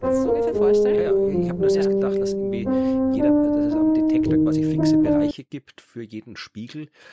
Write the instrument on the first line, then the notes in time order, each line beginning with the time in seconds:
tuba
0.02 C4
0.27 A#3
0.53 G#3
1.06 G3
1.33 F3
1.58 G3
2.65 C4
3.19 D4
3.70 D#4
4.26 D#3
4.78 D#4
5.05 D4